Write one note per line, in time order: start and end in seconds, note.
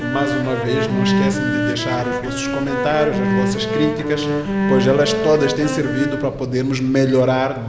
0.00 0.45 D4
0.45 0.67 A#3
0.67 0.89 A3
0.89 1.33 G3
1.33 1.77 D4
1.77 1.99 E4
2.01 2.23 B3
2.25 2.67 C#4
2.67 2.89 B3
2.91 3.11 A3
3.11 3.54 G3
3.54 3.98 A3
4.02 4.44 D3
4.44 4.89 G3
4.90 5.35 A3
5.35 5.58 B3
5.61 5.82 C4
5.82 6.27 D4